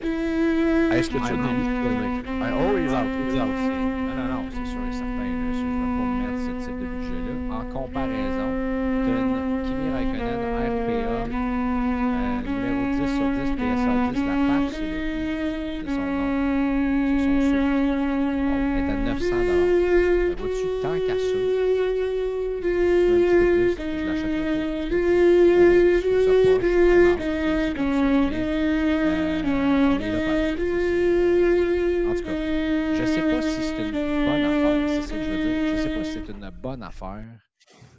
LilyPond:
\new Staff \with { instrumentName = "viola" } { \time 4/4 \tempo 4 = 53 e'4 b4 c'2 | b2. c'4~ | c'4 ais4 b4 cis'4 | b8 cis'8 dis'4 cis'2~ |
cis'4 f'4 fis'2 | f'4 dis'4 f'4 fis'8 f'8 | dis'8 cis'8 dis'4 cis'8 dis'8 f'4~ | f'8 dis'4. d'4 dis'4 | }